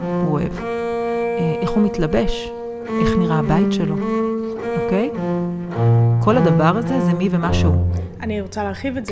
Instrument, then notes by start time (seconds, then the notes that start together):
double bass
0.00 F3
0.58 A#3
2.88 A3
3.44 G3
4.00 A3
4.62 A#3
5.15 F3
5.75 A#2
6.32 E3
6.86 F3
7.45 F2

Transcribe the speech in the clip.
הוא אוהב, אה, איך הוא מתלבש, איך נראה הבית שלו, אוקיי? כל הדבר הזה זה מי ומה שהוא. אני רוצה להרחיב את זה.